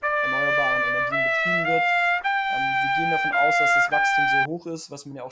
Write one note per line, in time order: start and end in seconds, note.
0.02 1.11 D5
1.11 1.64 E5
1.64 2.20 F5
2.23 3.32 G5
3.32 3.88 F5
3.91 4.45 G5